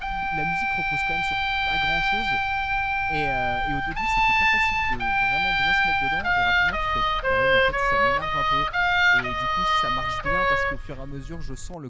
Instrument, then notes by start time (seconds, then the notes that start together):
oboe
0.00 G5
3.95 A5
4.99 G5
6.23 F5
6.72 D#5
7.22 C5
7.72 C#5
8.20 D#5
8.72 F5
9.23 D#5
10.24 C#5